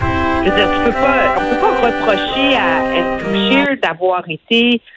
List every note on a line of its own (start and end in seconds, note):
0.00 0.47 C4
0.00 0.45 E4
0.00 3.20 G4
0.00 0.45 C5
0.45 0.93 B3
0.45 0.91 D4
0.45 0.91 D5
0.93 1.36 C4
0.93 1.37 C4
0.93 1.37 E5
1.36 2.28 B3
1.36 1.60 D4
1.36 2.28 G5
1.60 1.83 C4
1.85 2.28 D4
2.28 3.19 C4
2.28 3.22 C4
2.28 3.66 D#5
3.20 3.66 G3
3.20 3.66 A#3
3.20 3.66 A#4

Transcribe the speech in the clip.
Je veux dire, tu peux pas, on peut pas reprocher à Andrew Scheer d'avoir été